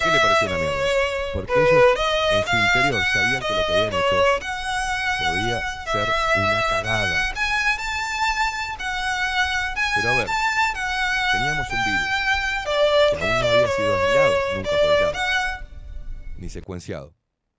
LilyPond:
\new Staff \with { instrumentName = "violin" } { \time 4/4 \tempo 4 = 123 e''4 cis''2 b'4 | dis''4 f''4 fis''4 dis''4 | cis''4 fis''2. | e''2 fis''4 gis''4 |
a''2 fis''2 | gis''4 a''4 fis''2 | g''2 d''4 e''8 d''8 | cis''2 d''4 fis''4 | }